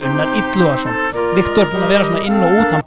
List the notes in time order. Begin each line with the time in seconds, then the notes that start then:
0.00 C3 D#4 G4 C5
0.55 C4
0.85 A4
1.11 A#3 F4 A#4 D5
1.43 G#3
1.69 G3 G4 D#5
2.25 A3 C4 A4 F5
2.54 A#3 D4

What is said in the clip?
Unnar Illuason Viktor er búinn að vera svona inn og út hann